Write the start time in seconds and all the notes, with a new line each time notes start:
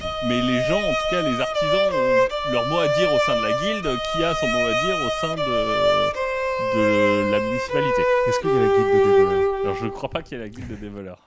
0.00 D#5
1.53 D5
1.91 C5
2.29 D5
3.82 D#5
5.36 D5
6.14 C5
7.69 B4
8.42 G4